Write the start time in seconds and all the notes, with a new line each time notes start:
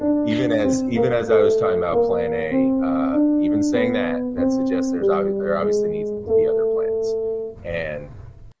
0.00 D4
0.62 C4
0.95 A#3
1.26 A3
1.91 A#3
2.50 C4
3.12 D4
3.73 B3
4.37 C4
4.99 G3
5.59 G#3
6.27 A3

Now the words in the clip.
even as even as I was talking about Plan A, uh, even saying that that suggests there's there obviously needs to be other plans, and